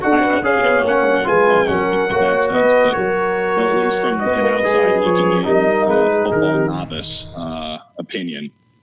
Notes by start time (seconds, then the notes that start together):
0.00 D4 F#4 A4 F#5
0.21 B4
0.42 C#4 G#4 C#5 F5
0.62 B3
0.83 A#3 C#4 F#5
1.24 G#3 F4 B4 G#5
1.67 F#3 C#4 A#4 F#5
2.10 A#3 F#4 C#5
2.52 B3 B4 D#5
2.92 F#3 A#4 C#5
4.19 B3 B4 D#5
4.41 A#3
4.63 G#3 G#4
4.83 F#3
5.03 F3 C#5
5.44 G3 D#4 A#4 D#5
5.87 G#3 B4
6.08 G#4
6.31 D#3 A#4
6.51 G4